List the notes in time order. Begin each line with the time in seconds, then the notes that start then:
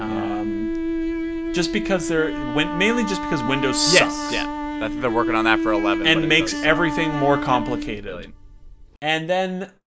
0.00 E4
2.16 D4
5.06 E4
6.50 D4